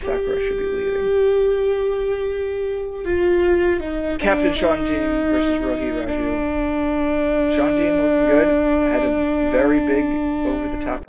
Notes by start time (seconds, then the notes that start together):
0.02 G4
3.04 F4
3.80 D#4
4.20 D4
4.56 D#4
6.07 D4